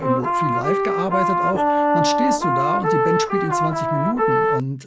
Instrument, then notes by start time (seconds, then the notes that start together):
trombone
0.00 C4
0.24 F4
0.63 G4
1.10 F4
1.56 D4
2.40 F4
2.83 A4
3.29 G4
3.50 F4
3.71 E4
4.17 A4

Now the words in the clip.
eben viel live gearbeitet auch. Und dann stehst du da und die Band spielt in 20 Minuten und